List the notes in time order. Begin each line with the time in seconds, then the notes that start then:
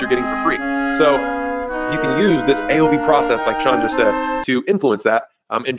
0.00 G#3 C4 G#4 D#5
0.56 C#4 F5
1.12 B3
1.67 D#4 F#4 D#5
1.95 A#3
2.22 G#3 B4 F5
2.78 A#3 D4 A#4
3.35 D#4 G5
3.67 D4
3.90 C4 C5 A5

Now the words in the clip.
you're getting for free. So you can use this AOV process, like Sean just said, to influence that um, and